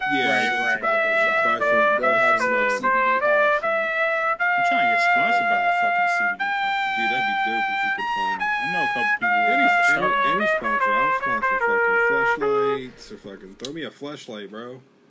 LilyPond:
\new Staff \with { instrumentName = "trumpet" } { \time 4/4 \tempo 4 = 150 fis''2 e''2 | d''4 e''4 b'4 c''4 | d''4 e''2 f''4~ | f''1 |
g''1 | ais''4 gis''2 f''4~ | f''4 cis''4 dis''8 cis''8 c''4 | cis''8 c''8 ais'2 gis'4 | }